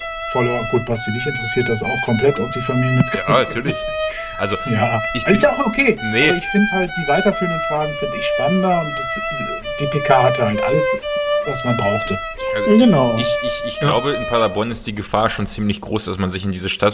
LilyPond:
\new Staff \with { instrumentName = "violin" } { \time 4/4 \tempo 4 = 131 e''2 fis''2 | g''8 fis''8 e''2. | dis''4 e''2.~ | e''4 fis''4 g''4 fis''4 |
e''4 d''2 e''4~ | e''4 d''2 c''4 | d''4 e''2 c''4 | d''2 dis''2 | }